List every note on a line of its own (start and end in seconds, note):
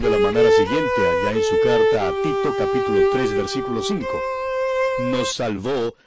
0.02 0.34 G#4
0.34 0.65 A4
0.65 1.32 B4
1.33 1.99 A4
1.99 3.99 G4
4.01 5.32 C5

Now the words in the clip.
de la manera siguiente allá en su carta a Tito capítulo 3 versículo 5. Nos salvó